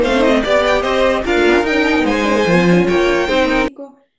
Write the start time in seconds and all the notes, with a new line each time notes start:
0.00 A3 C4 C5 F5
0.23 D#5
0.42 B3 G4 D5
0.66 G5
0.81 C4 C5 D#5
1.24 D4 F4 A#4 F5
1.63 D#4 G5
2.03 G#3 C5 G#5
2.46 F3 F4
2.87 A#3 C#5 G5
3.27 C4 D#4 C5
3.49 A#4